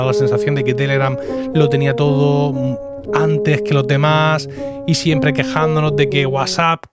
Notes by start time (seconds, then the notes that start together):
0.01 G#3
0.99 C#4
1.28 C4
1.53 A#3
2.04 C4
2.52 C#4
3.06 G#3
4.06 C#3
4.56 C#4
5.10 C4
5.58 A#3
5.86 G#3
6.09 F#3